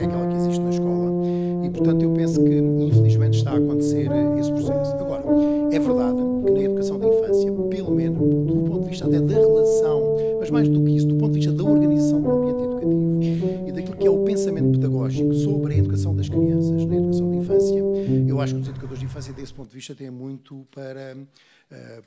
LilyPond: \new Staff \with { instrumentName = "tuba" } { \time 4/4 \tempo 4 = 103 f2. e4 | d4 a,4 d4 d'4 | cis'4 d'4 b4 g4 | a8 g8 fis8 e8 d8 e8 fis8 d8 |
a2 d2 | d'4 b4 e4 fis4 | g4 c4 d4 g,4 | e4 f4 g4 c4 | }